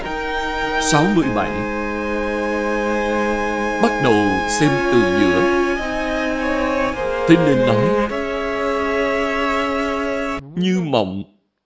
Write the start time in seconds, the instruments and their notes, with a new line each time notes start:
0.00 viola D#4, cello D#4, violin A#4 G5
1.19 cello G#3, violin C5 G#5
4.62 cello C#4, viola F4, violin C#5
5.75 cello C4, viola D#4, violin D#5
6.40 violin C#5
6.93 cello A#3, viola G#4, violin C5
7.54 cello G#3
8.09 cello C#4, violin C#5 E5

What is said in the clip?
67 Bắt đầu xem từ giữa. Thế nên nói Như mộng